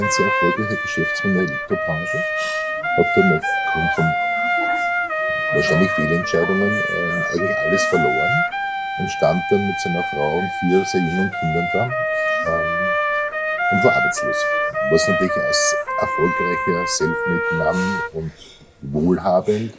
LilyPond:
\new Staff \with { instrumentName = "trumpet" } { \time 4/4 \tempo 4 = 106 c''4 d''2 dis''4~ | dis''4 f''4 g''4 f''4~ | f''4 dis''2 d''4~ | d''4 dis''4 f''4 g''4~ |
g''1 | f''4 dis''4 d''4. dis''8 | f''4 d''4 dis''4 d''4 | c''2 ais'2 | }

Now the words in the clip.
ein sehr erfolgreicher Geschäftsmann in der Elektrobranche, hat dann aufgrund von wahrscheinlich Fehlentscheidungen äh, eigentlich alles verloren und stand dann mit seiner Frau und vier sehr jungen Kindern da ähm, und war arbeitslos. Was natürlich als erfolgreicher Selfmade Mann und wohlhabend